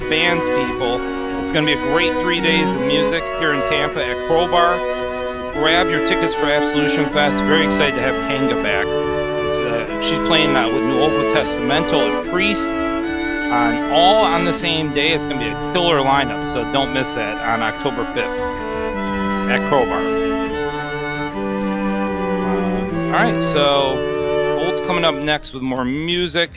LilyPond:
<<
  \new Staff \with { instrumentName = "violin" } { \time 4/4 \tempo 4 = 76 b'4 fis''2. | e''4 dis''2 e''4 | fis''4 e''2 d''4~ | d''8 e''4 cis''4 d''4 e''8~ |
e''8 fis''4 e''4 fis''4.~ | fis''1 | e''2 fis''4 b'4~ | b'4 cis''4 d''2 | }
  \new Staff \with { instrumentName = "violin" } { \time 4/4 fis'2 b'4 ais'8 b'8 | cis''4 b'2 a'4~ | a'4 b'4 a'2~ | a'8 b'4 a'4. gis'8 a'8~ |
a'1~ | a'2. b'4~ | b'4 a'2 g'4~ | g'2 a'2 | }
  \new Staff \with { instrumentName = "viola" } { \time 4/4 dis'4 cis'4 dis'4 cis'4 | fis'2. e'4 | d'8 cis'8 d'4 cis'4 fis'4~ | fis'8 e'2 d'4 e'8~ |
e'4 d'4 cis'8 d'4.~ | d'1~ | d'4 cis'4 d'2~ | d'4 e'4 fis'2 | }
  \new Staff \with { instrumentName = "cello" } { \time 4/4 b4 ais4 b4 fis8 gis8 | ais4 b2 cis'4 | d'4 g4 a4 d4~ | d8 gis4 a4 b4 cis'8~ |
cis'8 d'4 a4 d4.~ | d2 d'8 cis'8 b8 a8 | g4 a4 d4 g4 | fis4 e4 d2 | }
>>